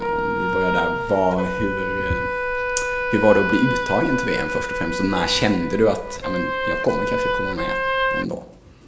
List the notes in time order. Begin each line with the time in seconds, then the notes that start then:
0.00 A#4
1.36 B4
6.22 C5
6.87 B4
7.56 C5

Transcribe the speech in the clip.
om vi börjar där, var, hur, eh, hur var det att bli uttagen till VM först och främst? Och när kände du att ja, men jag kommer kanske komma med ändå?